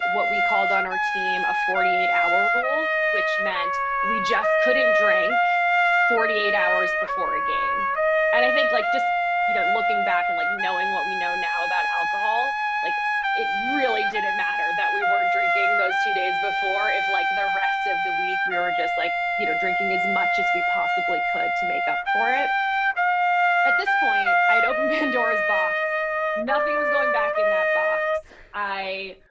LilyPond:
\new Staff \with { instrumentName = "trumpet" } { \time 4/4 \tempo 4 = 68 f''4 gis''4 f''4 dis''4 | cis''4 dis''4 f''4 dis''4 | cis''4 dis''4 f''2 | gis''2. g''4 |
gis''4 f''4 g''2~ | g''4 f''2.~ | f''4 g''4 f''4 g''8 f''8 | dis''2 d''4 dis''4 | }